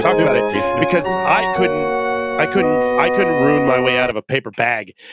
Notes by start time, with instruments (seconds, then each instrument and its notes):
0.00 tuba G#3, trombone D#4, horn C5, trumpet G#5
0.53 tuba C#4, trombone F4, horn C#5
1.03 tuba F#3, trombone F#4, trumpet A#5
1.55 tuba A#3, trumpet F#5
2.54 tuba B3, horn B4
2.61 trumpet D#5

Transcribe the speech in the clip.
talk too. about it because I couldn't. I couldn't. I couldn't ruin my way out of a paper bag.